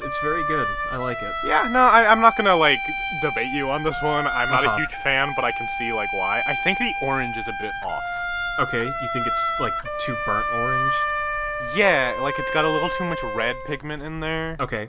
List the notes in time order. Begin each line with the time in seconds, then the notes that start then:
0.00 D5
0.97 E5
1.99 G5
3.90 F5
4.90 G5
7.88 F5
8.83 E5
9.84 D5
11.81 C5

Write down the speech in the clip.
it's very good. I like it. Yeah, no, I, I'm not gonna like debate you on this one. I'm not Uh-huh. a huge fan, but I can see like why. I think the orange is a bit off. Okay, you think it's like too burnt orange? Yeah, like it's got a little too much red pigment in there. Okay.